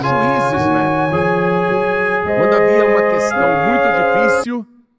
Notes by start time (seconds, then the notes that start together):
0.00 C#3 F4 C#5 G#5
0.52 D#3 F#4
1.11 F3 G#4
1.68 F#3
2.24 G#3 C5 D#5
3.30 C#4 C#5 F5
3.91 C5